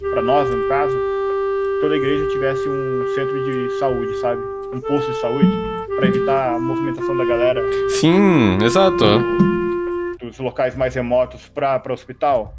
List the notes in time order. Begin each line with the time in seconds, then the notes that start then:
0.00 G4
4.82 A4
5.87 G4
6.44 E4
6.96 F4
7.51 G4
8.05 E4
8.55 F4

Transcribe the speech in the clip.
para nós, no caso? Toda igreja tivesse um centro de saúde, sabe? Um posto de saúde, para evitar a movimentação da galera. Sim, exato. Dos locais mais remotos para o hospital.